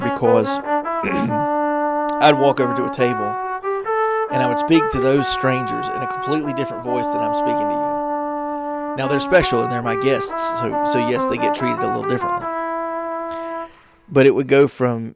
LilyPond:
\new Staff \with { instrumentName = "trombone" } { \time 4/4 \tempo 4 = 140 cis'8 b8 cis'8 d'8 e'8 cis'8 d'4~ | d'2 cis'4 fis'4~ | fis'8 g'8 a'4 d'4 a'8 g'8 | fis'2. e'4 |
d'1~ | d'4 cis'4 fis'4 g'4 | e'4 d'4 c'8 d'8 e'8 fis'8 | g'8 f'8 e'2. | }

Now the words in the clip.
because I'd walk over to a table and I would speak to those strangers in a completely different voice than I'm speaking to you. Now they're special and they're my guests, so so yes, they get treated a little differently. But it would go from